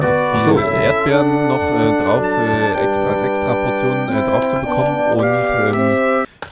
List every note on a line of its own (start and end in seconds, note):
0.00 0.55 B3
0.00 0.55 F#4
0.00 0.55 B4
0.00 0.55 D5
0.55 1.10 C#4
0.55 1.09 E4
0.55 2.73 A4
0.55 1.10 E5
1.10 2.18 D4
1.10 4.10 D4
1.10 2.19 F#5
2.18 2.72 F#3
2.18 2.73 A5
2.73 4.07 G3
2.73 4.11 B4
2.73 5.19 G5
4.07 4.61 C4
4.07 4.65 E4
4.07 4.63 C5
4.63 5.75 B3
4.63 5.17 D4
4.63 5.72 D5
5.17 6.25 G4
5.17 5.72 F5
5.72 6.25 C4
5.72 6.25 C5
5.72 6.25 E5